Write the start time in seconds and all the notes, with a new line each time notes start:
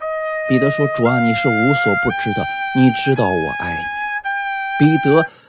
0.00 D#5
1.04 F5
2.10 G5
3.15 G#5
4.23 G5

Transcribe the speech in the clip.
彼得说：“主啊，你是无所不知的，你知道我爱你。”彼得